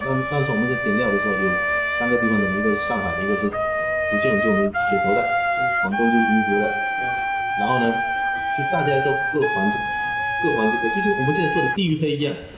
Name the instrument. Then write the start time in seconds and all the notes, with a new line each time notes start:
trumpet
0.00 D5
3.51 D#5
4.73 F5
5.91 G5
9.41 G#5